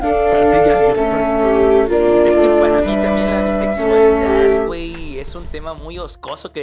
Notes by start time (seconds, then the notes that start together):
0.00 D4 A4 F5
0.94 A3 C#4 E5
1.42 G4
1.87 A#3 D4 F4 D5
2.34 A3
2.82 G3 B4 E5
3.75 A3 C#4 A4
4.25 G4